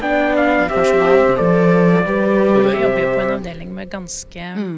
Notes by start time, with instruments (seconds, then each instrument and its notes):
0.00 cello B3, viola D4, horn D5, trumpet G5
0.36 trumpet F5
0.69 cello C4, viola G4, horn C5, trumpet E5
1.36 cello F3, viola A4, trumpet D5
2.05 cello G3, viola G4, horn B4
2.72 cello C3, horn C5, trumpet E5